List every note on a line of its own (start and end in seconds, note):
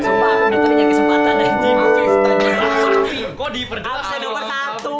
0.00 0.53 C#4
0.00 0.52 E4
0.00 1.54 A4
0.00 0.51 A5
0.51 2.58 D4
0.51 1.31 D4
0.51 2.05 F#5
1.31 1.56 C#4
1.54 1.80 B3
1.54 2.57 B4
1.80 2.05 A3
2.05 2.57 G3
2.05 3.08 E5
2.59 3.10 A3
2.59 3.12 C#4
2.59 2.85 A4
2.85 3.11 G4